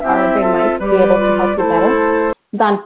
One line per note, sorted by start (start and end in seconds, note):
0.00 0.79 C4
0.00 0.40 E4
0.00 0.40 G4
0.00 0.78 E5
0.40 0.79 F4
0.40 0.79 A4
0.79 1.57 G3
0.79 1.16 G4
0.79 1.57 B4
0.79 1.57 D5
1.16 1.55 F4
1.56 2.33 A3
1.56 2.33 E4
1.56 2.33 A4
1.56 2.33 C5